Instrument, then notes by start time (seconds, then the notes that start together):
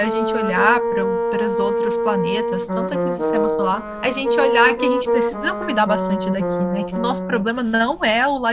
bassoon
0.00 A3
0.54 A#3
2.67 F#3
2.91 F3
3.17 D#3
3.70 G#3
4.23 A#3
4.76 B3
5.04 A#3
5.32 G#3
5.84 F#3
6.37 F3
6.90 F#3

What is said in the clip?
a gente olhar para os outros planetas, tanto aqui no sistema solar, a gente olhar que a gente precisa cuidar bastante daqui, né? Que o nosso problema não é o lá